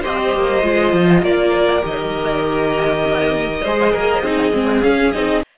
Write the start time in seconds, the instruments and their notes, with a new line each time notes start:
0.00 cello C4, viola G4, violin C5 D#5
0.35 cello A#3
0.62 cello G#3, viola F4
0.93 cello F3
1.22 cello A#3, violin A#4 D5
1.81 cello D#3, viola G4, violin D#5
3.62 cello G#3, viola G#4, violin C5
3.92 cello A#3, violin A#4
4.22 cello C4, viola D#4, violin G#4
4.52 cello G#3, viola C4
4.82 viola C#4, cello C#4, violin F5
5.12 cello C4, viola D#4, violin D#5